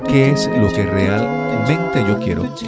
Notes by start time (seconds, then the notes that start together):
0.00 C4 D#4 G#4 D#5
1.07 C#4 F5
1.64 G4